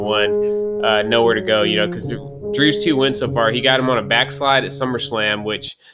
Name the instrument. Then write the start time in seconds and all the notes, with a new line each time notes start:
tuba
0.00 G#3
1.20 F#3
1.59 F3
2.03 C#3
2.41 G#3
3.25 C#3